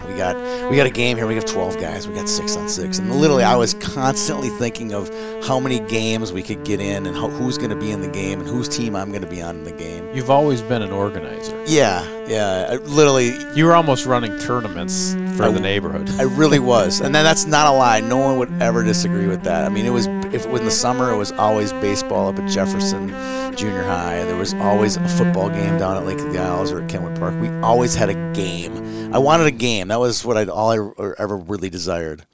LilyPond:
\new Staff \with { instrumentName = "cello" } { \time 4/4 \tempo 4 = 65 b4 a4 gis4 fis4 | gis4 a2 d4~ | d2 a2~ | a2 d'2 |
fis4 g2 c'4 | f4 g4 a8 b8 c'4 | g4 c'8 b8 a8 g8 f8 e8 | d4 e2 a,4 | }